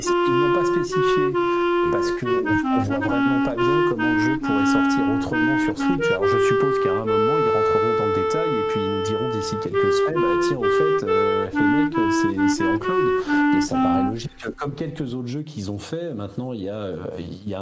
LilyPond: \new Staff \with { instrumentName = "clarinet" } { \time 4/4 \tempo 4 = 136 f'2 fis'4 f'4~ | f'4 fis'8 dis'8 c'8 cis'16 dis'16 cis'4 | f'4 dis'4 cis'2 | dis'4 cis'8 ais'8 g'2 |
a'1~ | a'2 g'4 f'4 | g'4 a'4 d'4 e'4 | d'8 e'8 fis'4 d'4 c'4 | }